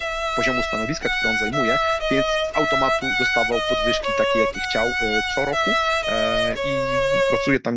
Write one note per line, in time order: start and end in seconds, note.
0.00 1.00 E5
1.01 1.51 F#5
1.52 2.00 E5
2.00 2.50 D#5
2.53 3.01 E5
3.01 3.51 F#5
3.51 4.02 D#5
4.02 4.53 C#5
4.54 5.52 F#5
5.52 6.02 E5
6.02 6.53 D#5
6.55 7.56 C#5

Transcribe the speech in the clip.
poziomu stanowiska, które on zajmuje, więc z automatu dostawał podwyżki takie, jakie chciał e, co roku e, i pracuje tam